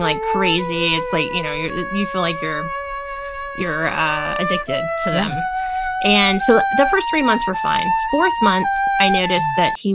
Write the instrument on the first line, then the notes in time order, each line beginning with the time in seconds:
flute
0.01 A4
0.56 B4
1.67 C#5
4.07 D5
4.67 E5
5.27 F#5
6.39 G5
6.93 A#5
7.52 A5
8.07 A#5
8.63 G5
9.21 A5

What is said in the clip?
like crazy. It's like, you know, you're, you feel like you're, you're uh, addicted to them. And so the first three months were fine. Fourth month, I noticed that he